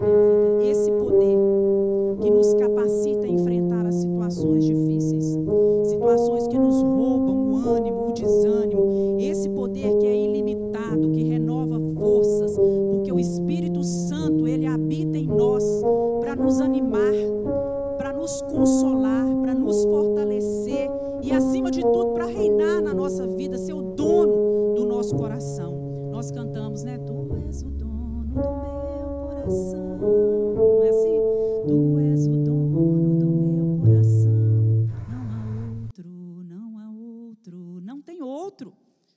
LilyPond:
\new Staff \with { instrumentName = "tuba" } { \time 4/4 \tempo 4 = 55 gis4 g4 gis4 f4 | dis4 gis8 ais8 c'4 ais8 gis8 | g4 gis4 dis4 gis8 g8 | f4 dis4 gis8 ais8 c'8 gis8 |
cis'4 c'4 gis4 cis'8 c'8 | ais8 gis8 fis4 gis4 cis4~ | cis4 cis,4 cis'4 fis8 gis8 | a4 d4 e4 a,4 | }